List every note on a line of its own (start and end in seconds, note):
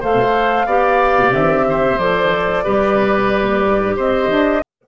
0.00 0.65 A3
0.00 0.67 A4
0.00 0.66 C5
0.00 1.33 F5
0.65 1.31 B3
0.65 1.99 G4
0.65 1.65 D5
1.32 1.98 C4
1.32 1.97 E5
1.69 2.63 C5
1.97 2.64 F3
1.97 2.64 A4
1.97 3.95 D5
2.63 3.97 G3
2.63 4.62 G4
2.63 3.95 B4
3.96 4.30 C4
3.96 4.62 C5
3.96 4.62 D#5
4.30 4.62 D4